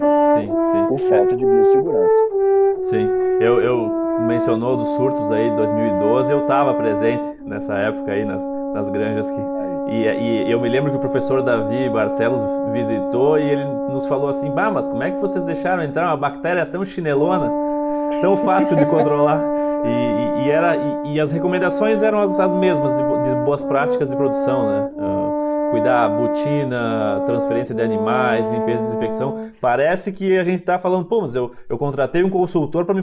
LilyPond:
\new Staff \with { instrumentName = "horn" } { \time 4/4 \tempo 4 = 65 d'8 e'8 fis'8 g'8 a'8 g'8 fis'4 | e'4 d'2. | cis'1~ | cis'1~ |
cis'2~ cis'8 d'4.~ | d'2. cis'4 | d'4. cis'16 b16 cis'4 d'4~ | d'4 cis'4 a2 | }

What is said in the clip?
Sim, sim. Por falta é. de biossegurança. Sim, eu, eu mencionou dos surtos aí de 2012, eu estava presente nessa época aí nas, nas granjas que e, e, eu me lembro que o professor Davi Barcelos visitou e ele nos falou assim, bah, mas como é que vocês deixaram entrar uma bactéria tão chinelona, tão fácil de controlar? E, e, era e, as recomendações eram as, as mesmas de, de, boas práticas de produção, né? Uh, cuidar botina, transferência de animais, limpeza e desinfecção. Parece que a gente está falando, pô, mas eu, eu contratei um consultor para me